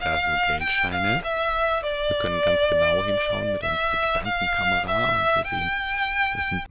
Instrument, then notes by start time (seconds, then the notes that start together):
violin
0.00 F5
0.60 G5
0.91 F5
1.23 E5
1.82 D5
3.61 E5
4.24 F5
4.87 E5
5.44 G5